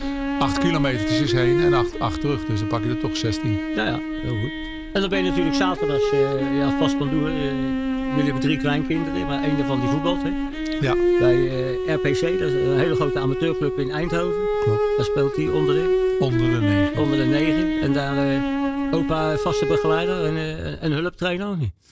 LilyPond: \new Staff \with { instrumentName = "viola" } { \time 4/4 \tempo 4 = 94 cis'4. dis'8 f'4 dis'4~ | dis'1 | cis'4 gis'4 cis'4 c'4~ | c'2 cis'2~ |
cis'8 dis'8 f'4 fis'2~ | fis'2 gis'2 | fis'4. e'8 d'8 dis'4. | cis'2 gis'2 | }